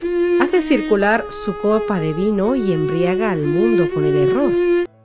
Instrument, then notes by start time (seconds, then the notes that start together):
viola
0.02 F4
0.50 D#4
0.99 G#4
2.43 F#4
3.43 F4
3.89 F#4
4.40 F4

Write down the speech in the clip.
hace circular su copa de vino y embriaga al mundo con el error.